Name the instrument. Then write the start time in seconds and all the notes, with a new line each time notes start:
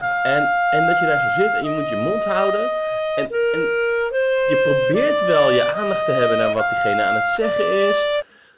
clarinet
0.00 F5
1.62 D#5
3.30 A#4
4.11 C5
4.94 D5
5.73 D#5
6.57 F5
7.40 D5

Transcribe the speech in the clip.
En, en dat je daar zo zit en je moet je mond houden. En, en je probeert wel je aandacht te hebben naar wat diegene aan het zeggen is.